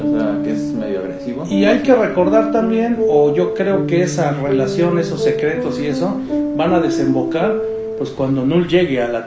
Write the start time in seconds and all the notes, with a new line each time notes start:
0.00 D4
0.73 C#4
1.50 D4
1.83 C#4
2.21 D4
2.58 F#3
2.96 A3
3.70 D3
4.45 G3
5.17 A3
5.54 B3
5.90 C4
6.29 D4
6.68 E4
7.39 A3